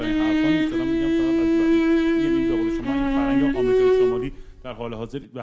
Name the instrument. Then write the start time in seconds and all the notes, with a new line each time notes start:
viola
0.00 D#4
0.71 E4
2.84 C#4
3.54 F#4